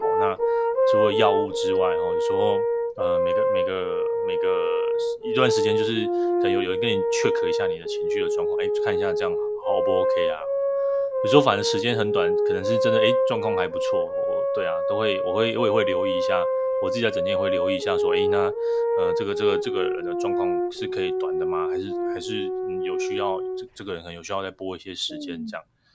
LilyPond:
\new Staff \with { instrumentName = "horn" } { \time 4/4 \tempo 4 = 81 a'8 ais'8 c''8 a'8 ais'2 | c''4 ais'2 a'4 | f'4 ais'4. gis'4.~ | gis'4 c''4 cis''4 c''8 ais'8 |
gis'4 c''4 ais'8 c''8 cis''4~ | cis''4 c''2 cis''4 | gis'4 ais'4 gis'8 fis'8 f'4 | fis'4. f'8 fis'2 | }